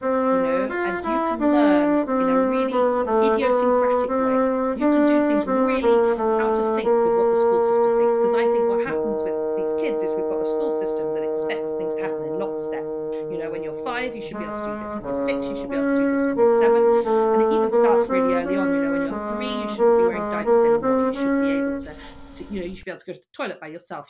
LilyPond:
\new Staff \with { instrumentName = "bassoon" } { \time 4/4 \tempo 4 = 88 c'4 f'8 e'8 d'4 c'4 | b8 a8 b4 c'4 d'4 | c'8 ais8 a4 ais2~ | ais4 dis2.~ |
dis1~ | dis4 gis4 cis4 cis'4 | ais4 a4 ais8 c'8 cis'4 | gis4 ais8 gis8 ais8 c'8 cis'4 | }